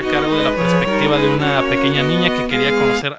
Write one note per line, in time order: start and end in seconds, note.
0.00 0.30 B3
0.00 0.55 D#4
0.00 0.28 F#4
0.00 0.56 D#5
0.30 0.57 G#3
0.30 0.85 B4
0.56 0.84 F3
0.56 0.84 G#4
0.56 1.11 C#5
0.84 1.11 G3
0.84 1.38 D#4
0.84 1.11 A#4
1.11 1.38 G#3
1.11 1.39 G#4
1.11 1.39 B4
1.38 1.95 A#3
1.38 1.93 C#4
1.38 2.49 F#4
1.38 1.93 C#5
1.93 3.02 B3
1.93 2.50 B3
1.93 2.49 D#5
2.49 3.02 G#3
2.49 3.02 G#4
2.49 3.02 F5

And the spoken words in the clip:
a cargo de la perspectiva de una pequeña niña que quería conocer